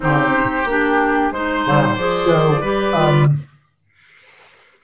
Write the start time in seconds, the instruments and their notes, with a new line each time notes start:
0.00 bassoon C4, clarinet D#4, oboe G4, flute C5
0.64 bassoon A#3, clarinet D4, flute G4
1.31 bassoon G#3, clarinet D#4, flute C5, oboe C5
1.68 bassoon G3
1.94 bassoon F3, clarinet G#4, flute D5
2.61 bassoon G3, clarinet G4, oboe B4
2.95 clarinet F4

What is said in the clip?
Um, wow. So, um,